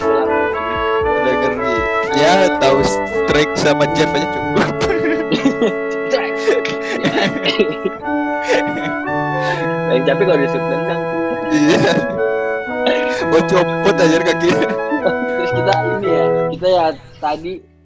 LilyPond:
<<
  \new Staff \with { instrumentName = "trumpet" } { \time 4/4 \tempo 4 = 116 a'8 b'8 cis''4 d''4 e''4 | fis''4 e''2 fis''4~ | fis''4 e''2.~ | e''2.~ e''8 fis''8~ |
fis''4. a''4 gis''4.~ | gis''2.~ gis''8 fis''8~ | fis''4. gis''2~ gis''8 | fis''8 gis''16 a''16 fis''2 e''4 | }
  \new Staff \with { instrumentName = "horn" } { \time 4/4 e'4 a'4. gis'8 a'4~ | a'4 b'4 a'2~ | a'1~ | a'1~ |
a'4. d''8 c''8 b'4.~ | b'2~ b'8 cis''4.~ | cis''8 b'2.~ b'8 | cis''4 b'4. a'8 gis'4 | }
  \new Staff \with { instrumentName = "trombone" } { \time 4/4 cis'8 d'8 e'4 d'4 e'4 | d'2 cis'4 d'4~ | d'4 cis'2.~ | cis'2.~ cis'8 d'8~ |
d'4 e'8 fis'4 e'4.~ | e'1~ | e'8 dis'4 e'2~ e'8~ | e'2 dis'4 b4 | }
  \new Staff \with { instrumentName = "tuba" } { \time 4/4 a2 b4 cis'4 | d'4 g4 a4 d8 e8 | fis8 d8 a2.~ | a2.~ a8 d'8~ |
d'4. d4 e4.~ | e4. e'8 dis'8 cis'8 b8 a8~ | a8 b4 e2~ e8 | a4 b4 b,4 e4 | }
>>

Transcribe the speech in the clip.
tulangnya cuy. udah ngeri ya tahu strike sama jab aja cukup Strike. Yang capek kalau disuruh tendang iya oh copot aja kaki Terus kita ini ya, kita ya tadi